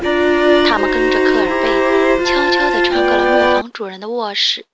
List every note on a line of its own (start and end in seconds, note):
0.00 0.73 D4
0.00 0.72 F4
0.00 0.75 D5
0.00 2.19 A#5
0.73 1.46 D#4
0.73 1.47 F#4
0.73 2.92 C5
1.46 2.18 E4
1.46 2.18 G4
2.18 3.61 F4
2.18 2.91 F4
2.18 2.90 A5
2.90 3.61 B3
2.90 3.61 D5
2.90 3.61 G5